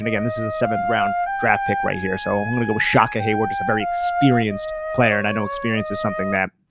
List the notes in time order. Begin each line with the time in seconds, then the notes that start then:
0.00 D#5
0.62 F5
1.25 G5
1.88 G#5
3.18 G5
3.79 F5
4.48 D#5
5.10 C#5
5.74 D#5